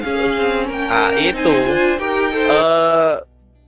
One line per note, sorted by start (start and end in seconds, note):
0.00 1.33 C#4
0.00 0.37 C#4
0.00 0.66 G#4
0.00 0.65 F5
0.37 0.69 C4
0.66 1.32 A#3
0.66 1.32 A#4
0.66 1.35 G5
1.32 1.65 C4
1.32 1.65 D#4
1.32 2.00 C5
1.32 1.98 G#5
1.65 1.99 D4
1.65 1.97 F4
1.98 2.63 D#4
1.98 2.31 G4
1.98 2.32 A#4
1.98 2.63 G5
2.32 2.63 A4
2.32 2.63 C5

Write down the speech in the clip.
terus? Ah, itu eh